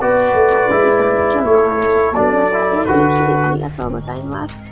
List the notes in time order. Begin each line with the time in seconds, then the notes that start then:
0.00 B3 F#4 B4 D5
0.33 A3
0.70 G#3 E4
1.44 A3 A4 C#5
2.14 F#3 D4 D5
2.53 E4
2.85 D3 F#4 B4